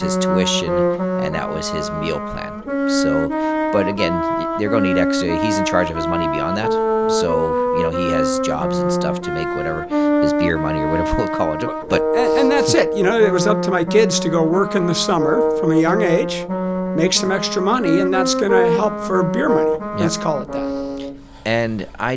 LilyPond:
\new Staff \with { instrumentName = "bassoon" } { \time 4/4 \tempo 4 = 91 fis4 f8 fis8 gis2 | cis'4 dis'4 e'4 cis'4 | dis'4 e'4 a4 b4 | c'4 f4 f'4 d'4 |
dis'2 dis2 | f4 fis4 gis4 dis4 | f4 fis4 gis4 cis'8 c'8 | ais8 gis8 fis8 dis8 gis4 cis4 | }